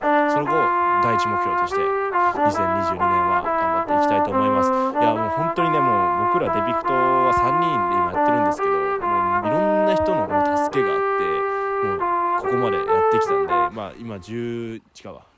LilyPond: \new Staff \with { instrumentName = "trombone" } { \time 4/4 \tempo 4 = 140 d'4 f'2. | g'4 f'8 d'8 e'4 f'4 | e'4 d'4 c'4. d'8 | e'4 f'2 e'4 |
f'2. d'4 | g'4 f'4 dis'2 | d'4 g'2. | f'4 g'4 a'4 g'8 f'8 | }